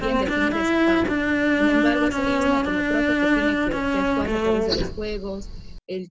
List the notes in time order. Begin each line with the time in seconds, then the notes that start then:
0.00 C4
0.28 D4
0.51 E4
1.08 D4
2.11 C#4
2.65 D4
3.72 C#4
4.26 A3